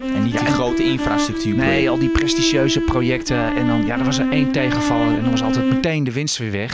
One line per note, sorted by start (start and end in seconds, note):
0.00 0.30 C4
0.31 0.63 D4
0.68 0.97 E4
0.97 1.30 D4
1.30 3.26 E4
3.26 3.91 D4
3.92 4.55 C4
4.55 5.20 D4
5.20 5.84 C4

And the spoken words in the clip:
En niet Ja, die en- grote infrastructuur. Nee, al die prestigieuze projecten. En dan, ja, er was er één tegenvaller. En dan was altijd meteen de winst weer weg.